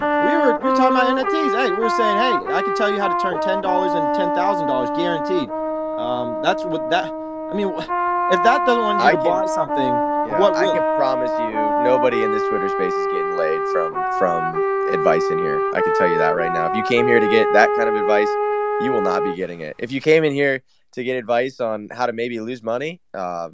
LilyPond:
\new Staff \with { instrumentName = "trombone" } { \time 4/4 \tempo 4 = 99 d'4 c'4 g'4 f'4 | g'4 f'8 dis'8 d'2~ | d'4 dis'2.~ | dis'4 f'2 dis'4 |
d'4 dis'2 d'4 | g'2. fis'4 | g'2 a'4 fis'4 | gis'1 | }